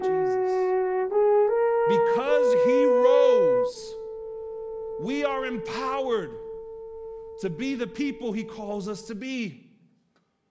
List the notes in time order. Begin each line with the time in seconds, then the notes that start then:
0.00 F#4
1.10 G#4
1.48 A#4
2.26 B4
3.74 A4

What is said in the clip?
Jesus. Because he rose, we are empowered to be the people he calls us to be.